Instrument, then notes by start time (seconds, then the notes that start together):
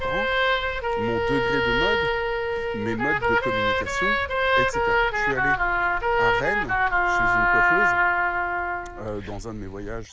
oboe
0.00 C5
0.82 A#4
2.98 G#4
3.21 A#4
3.41 C5
3.85 C#5
4.29 C5
4.72 A#4
5.12 G#4
5.35 F#4
5.57 F4
6.01 A#4
6.43 G#4
6.68 F#4
6.89 F4